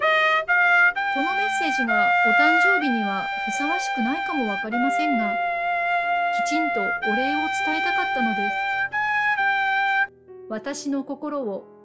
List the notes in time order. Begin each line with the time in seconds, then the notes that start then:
0.00 D#5
0.47 F5
0.95 G5
1.87 F5
2.80 G5
4.71 F5
7.01 G5
8.91 G#5
9.36 G5